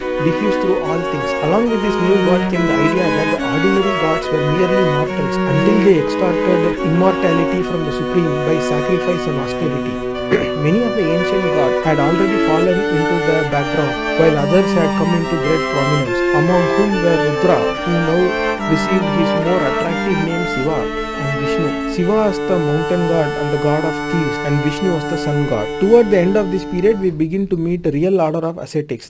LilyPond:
<<
  \new Staff \with { instrumentName = "violin" } { \time 4/4 \tempo 4 = 71 b'4 cis''4 dis''4 e''8 gis''8 | fis''8 e''8 dis''4 cis''4 b'4 | cis''4 dis''2. | d''2 e''4 fis''4 |
g''4 ais''4~ ais''16 c'''8. a''4~ | a''4 g''4 e''8 d''8 e''8 f''16 g''16 | f''8 e''4. fis''2~ | fis''1 | }
  \new Staff \with { instrumentName = "violin" } { \time 4/4 fis'2 ais'4 b'4 | cis''4 b'4 ais'4 gis'4 | fis'1~ | fis'4 b'4. a'4. |
d''2 e''4 c''4 | d''4. c''8 ais'2 | a'1~ | a'1 | }
  \new Staff \with { instrumentName = "viola" } { \time 4/4 dis'4 cis'4 fis'4 e'8 dis'8 | cis'8 fis'2 e'8 dis'4 | cis'4 b2.~ | b4 fis'4 e'4 d'4~ |
d'4 g'2 f'8 g'8 | a'4 d'2.~ | d'4 cis'4 d'2~ | d'1 | }
  \new Staff \with { instrumentName = "cello" } { \time 4/4 b4 ais4 gis8 fis8 gis4 | ais4 b4 fis4 gis4 | ais4 b2 b,4~ | b,4 b4 cis'4 d'4 |
ais8 a8 g4 c'4 f'8 e'8 | d'8 c'8 ais8 a8 g4 a8 g8 | a2 d2~ | d1 | }
>>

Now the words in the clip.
diffused through all things. Along with this new God came the idea that the ordinary gods were merely mortals until they extorted immortality from the Supreme by sacrifice and austerity. Many of the ancient gods had already fallen into the background, while others had come into great prominence, among whom were Rudra, who now received his more attractive name Shiva and Vishnu. Shiva as the mountain god and the god of thieves, and Vishnu as the sun god. Toward the end of this period, we begin to meet a real order of ascetics.